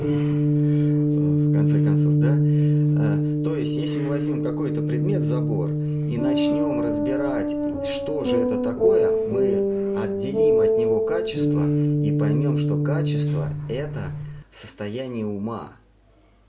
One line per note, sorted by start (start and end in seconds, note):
0.00 6.17 D3
6.17 7.72 D4
7.73 8.24 C#4
8.24 8.76 B3
8.77 9.29 A3
9.30 10.33 G3
10.33 11.33 A3
11.33 13.40 D3